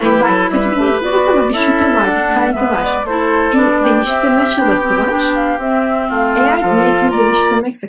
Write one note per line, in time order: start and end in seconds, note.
0.00 0.27 E3
0.00 0.76 E4
0.00 0.24 G4
0.00 0.50 B4
0.24 0.50 F#3
0.24 0.49 A4
0.50 0.75 G3
0.50 1.52 B4
0.50 1.01 E5
0.76 1.01 A3
0.76 1.02 G4
1.01 1.52 B3
1.01 1.52 F#4
1.01 1.52 D5
1.52 2.03 C#4
1.52 2.03 E4
1.52 2.54 A4
1.52 2.03 E5
2.03 2.53 D4
2.03 2.51 D4
2.03 2.52 F#5
2.51 3.04 G#3
2.51 3.02 B3
2.51 3.06 B4
2.51 2.77 E5
2.83 3.05 D5
3.04 3.55 A3
3.04 3.54 E4
3.04 3.81 A4
3.04 3.54 C5
3.54 4.04 B3
3.54 4.05 D4
3.54 4.04 D5
3.81 6.08 G4
4.04 4.54 C4
4.04 4.57 C4
4.04 4.57 E5
4.57 5.58 B3
4.57 4.81 D4
4.57 5.33 G5
4.81 5.07 C4
5.08 5.59 D4
5.34 5.59 F5
5.58 6.08 C4
5.58 6.59 C4
5.58 6.11 E5
6.08 6.60 A3
6.08 6.59 F4
6.08 7.09 F5
6.59 7.13 F3
6.59 7.61 F4
6.59 7.11 A4
7.09 7.62 A#3
7.09 7.62 D5
7.09 7.60 A#5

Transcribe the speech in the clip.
yani belki kötü bir niyetin yok ama bir şüphe var, bir kaygı var. Bir değiştirme çabası var. Eğer niyetin değiştirmekse